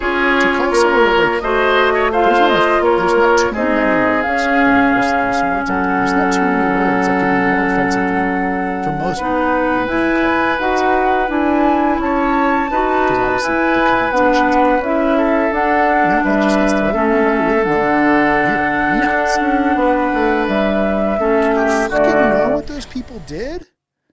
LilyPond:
<<
  \new Staff \with { instrumentName = "flute" } { \time 4/4 \tempo 4 = 85 cis''2 dis''4 f''8 dis''8 | cis''4 dis''4 f''2 | fis''1~ | fis''2 gis''4 fis''4 |
gis''4 a''2 gis''4 | fis''4 e''4 fis''4 e''4~ | e''4 fis''2.~ | fis''4 e''2 d''4 | }
  \new Staff \with { instrumentName = "oboe" } { \time 4/4 gis'4 ais'4 c''8. cis''16 c''4 | ais'4 gis'2. | a'1~ | a'4 b'2.~ |
b'4 cis''4 b'2~ | b'4. a'4. b'4 | a'1 | b'2 a'8 g'8 fis'4 | }
  \new Staff \with { instrumentName = "clarinet" } { \time 4/4 f'2 fis'4 f'4~ | f'4 dis'4 cis'2~ | cis'1~ | cis'4 dis'4 e'4 fis'4 |
e'2 fis'4 e'4 | d'4 e'4 d'2 | cis'4 d'2.~ | d'2 cis'4 a4 | }
  \new Staff \with { instrumentName = "bassoon" } { \time 4/4 cis'4 ais4 a2 | ais4 c'4 cis'4 cis4 | fis1~ | fis4 b4 e'4 dis'4 |
d'4 cis'4 dis'4 e'4 | b4 cis'4 d'4 g4 | a4 d2 d'8 cis'8 | b8 a8 g4 a4 d4 | }
>>